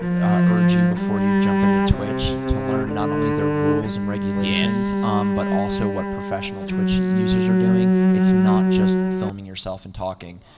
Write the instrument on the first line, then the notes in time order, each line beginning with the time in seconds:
cello
0.00 F3
0.97 G3
1.92 C3
2.87 D3
3.84 G3
6.68 F#3